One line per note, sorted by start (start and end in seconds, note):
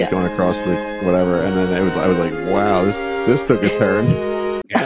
0.00 1.15 G#3
0.00 1.17 D#4
0.00 1.17 C5
0.00 1.16 G#5
1.15 1.73 A#3
1.15 1.74 C#4
1.15 2.29 A#4
1.15 2.30 F#5
1.74 2.32 C4
1.74 2.31 D#4
2.29 3.48 C#4
2.29 2.93 F4
2.29 2.87 G#4
2.29 3.46 F5
2.89 3.48 G4
2.89 3.46 A#4
3.48 4.62 G#3
3.48 4.06 G#4
3.48 4.05 C5
3.48 4.62 D#5
4.05 4.62 F#4
4.05 4.62 A#4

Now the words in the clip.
Yeah. going across the whatever, and then it was I was like, wow, this this took a turn. Yeah.